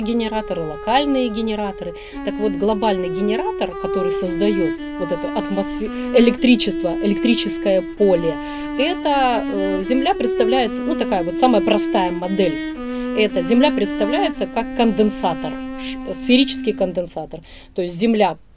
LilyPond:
\new Staff \with { instrumentName = "viola" } { \time 4/4 \tempo 4 = 113 gis'1 | cis'4 fis'2 g'4 | e'4 d'2 b4 | e'2. d'4~ |
d'4. cis'8 d'8 e'8 fis'4 | b4 e'2 dis'4 | b4 c'4 d'4 c'4~ | c'1 | }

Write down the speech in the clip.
генераторы, локальные генераторы. Так вот, глобальный генератор, который создает вот это атмосфер... электричество, электрическое поле, это э, Земля представляется, ну, такая вот самая простая модель Это Земля представляется как конденсатор, сферический конденсатор. То есть Земля,